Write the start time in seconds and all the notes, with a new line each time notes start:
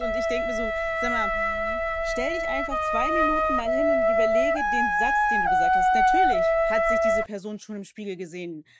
0.00 E5
2.70 D#5
3.64 E5
4.55 G#5
5.46 F#5
6.33 E5